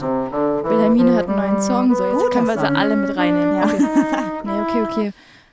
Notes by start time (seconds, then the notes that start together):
0.00 C3
0.31 D3
0.62 E3
0.97 F3
1.26 G3
1.87 B3
2.54 C#4
3.16 D4
3.81 D#4
4.45 E4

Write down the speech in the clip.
queer. Wilhelmine hat einen neuen Song. So, jetzt Guter können wir sie Song. alle mit reinnehmen. Ja. Okay. Nee, okay, okay.